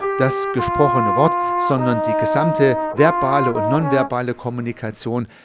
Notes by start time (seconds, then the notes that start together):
0.00 G4
0.58 F4
1.78 D#4
2.96 F4
3.53 D#4
3.80 C#4